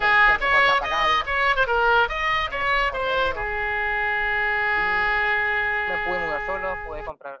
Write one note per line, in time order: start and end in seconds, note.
0.00 0.38 G#4
0.40 0.81 C#5
0.82 1.24 D#5
1.26 1.55 C#5
1.55 1.66 C5
1.67 2.08 A#4
2.09 2.50 D#5
2.50 2.92 C#5
2.93 3.34 C5
3.35 7.10 G#4